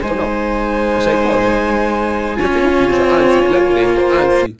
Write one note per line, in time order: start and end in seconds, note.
0.00 2.38 G#3
0.00 2.36 D#4
0.00 2.37 C5
0.00 4.46 G#5
2.36 2.90 C#4
2.36 4.46 F4
2.36 3.96 C#5
2.90 3.43 C4
3.46 4.46 A#3
3.96 4.46 C5